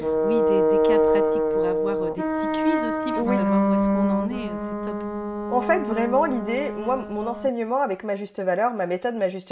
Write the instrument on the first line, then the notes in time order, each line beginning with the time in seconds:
bassoon
0.00 D#3
2.17 D#4
3.24 G3
4.28 G#3